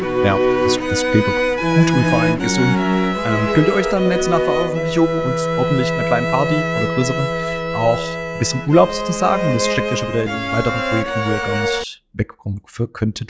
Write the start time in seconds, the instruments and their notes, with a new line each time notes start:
0.00 cello B2, viola D#4, violin F#4 B4
0.79 cello B3, violin B4 F#5
1.57 cello E3, viola E4, violin G#5
1.97 viola D#4
2.35 cello F#3, viola C#4, violin A#4 F#5
2.77 violin E5
3.13 cello G#3, viola G#4, violin B4
3.58 cello A#3
3.94 cello B3, viola F#4, violin D#5
4.73 cello E3, viola G#4, violin E5
8.68 cello G#3, violin C5 D#5
10.25 cello C#4, violin C#5 F5
10.65 cello C4
11.05 cello A#3, viola A#4, violin F#5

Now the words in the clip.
ja, das, das klingt doch gut und vor allem gesund. Ähm, könnt ihr euch dann jetzt nach Veröffentlichung und hoffentlich einer kleinen Party oder größeren auch ein bisschen Urlaub sozusagen? Und das steckt ja schon wieder in weiteren Projekten, wo ihr gar nicht wegkommen könntet.